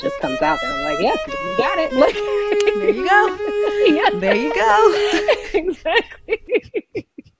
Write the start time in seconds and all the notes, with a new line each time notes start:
0.00 C#5
0.22 D#5
0.42 E5
1.06 D#5
1.28 C#5
1.90 C5
2.12 G#4
2.96 F#4
3.37 G#4
4.23 A#4
4.62 G#4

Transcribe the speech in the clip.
just comes out and I'm like, yes, you got it. Look, there you go. yeah. There you go. exactly